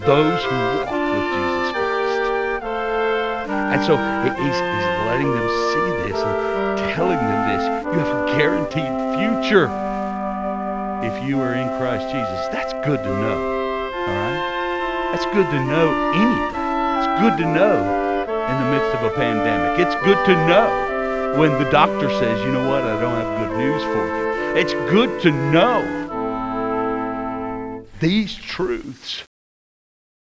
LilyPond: <<
  \new Staff \with { instrumentName = "flute" } { \time 4/4 \tempo 4 = 69 f''4 a''4 g''4 f''4 | g''4 a''4 d''4 e''4 | f''4 d''4 e''4 d''4~ | d''4 e''2. |
a''2 ais''4 a''8 g''8 | f''4 e''4 f''4 g''4 | e''4 d''4 e''4 c''4 | b'2 a'2 | }
  \new Staff \with { instrumentName = "oboe" } { \time 4/4 c''4 d''2 c''4 | ais'4 c''4 d''4 ais'4 | a'4 g'2.~ | g'2. c''4~ |
c''2 d''4 e''4 | a'8 b'8 cis''4 d''2~ | d''8 c''8 b'2 a'4~ | a'4 gis'4 e'2 | }
  \new Staff \with { instrumentName = "clarinet" } { \time 4/4 a'8 g'8 f'4 g'4 a'4 | d'8 e'8 f'2 g'4 | c'4 d'4 c'4 b4~ | b4 c'2 g'4 |
f'2. e'4 | f'8 g'8 a'2 g'4~ | g'2 e'2 | f'4 e'8 d'8 c'2 | }
  \new Staff \with { instrumentName = "bassoon" } { \time 4/4 f'8 e'8 d'8 c'8 ais4 a4 | g4 f4 ais4 a8 g8 | a4 b4 c'4 g4~ | g4 c'2. |
f'4 e'4 d'4 cis'4 | d'4 a4 d'4 b4 | c'4 g4 gis4 a4 | d4 e4 a,2 | }
>>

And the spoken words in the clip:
those who walk with Jesus Christ. And so he's, he's letting them see this and telling them this. You have a guaranteed future if you are in Christ Jesus. That's good to know. All right? That's good to know any day. It's good to know in the midst of a pandemic. It's good to know when the doctor says, you know what, I don't have good news for you. It's good to know these truths